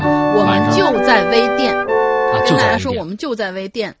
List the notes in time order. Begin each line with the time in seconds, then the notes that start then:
0.00 D4 F#4 D5 A5
0.93 B3 G4 G5
1.85 A3 F#4 C5 A5